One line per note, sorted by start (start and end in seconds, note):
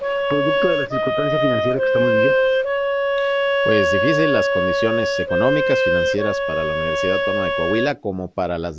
0.00 0.88 C#5
0.89 1.76 D#5
1.76 2.64 C5
2.64 5.27 C#5
5.27 6.16 C5
6.16 7.91 C#5